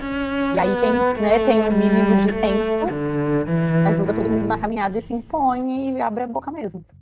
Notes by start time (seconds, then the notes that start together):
0.00 C#4
0.58 B3
1.15 A3
1.71 G3
2.30 A3
2.89 D3
3.46 E3
4.04 A2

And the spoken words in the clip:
E aí quem né, tem um mínimo de senso ajuda todo mundo na caminhada e se impõe e abre a boca mesmo.